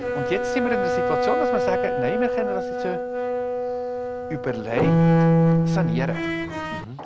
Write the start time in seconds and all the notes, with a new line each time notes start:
0.00 B3
4.80 E3
6.15 E4
6.49 D#4